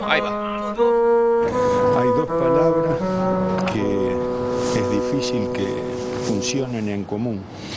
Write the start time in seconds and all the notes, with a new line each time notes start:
0.00 G#3
0.76 A#3
1.50 B3
2.27 E3
2.99 F#3
3.75 B2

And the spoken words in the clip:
Ahí va. Hay dos palabras que es difícil que funcionen en común